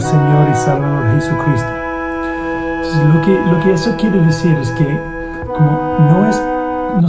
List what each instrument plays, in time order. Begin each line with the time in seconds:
0.00 bassoon D#4, clarinet F#4, oboe B4, flute F#5
0.79 clarinet E4, bassoon E4, flute G#5
2.37 bassoon E3
5.44 bassoon B3, clarinet D#4, flute F#5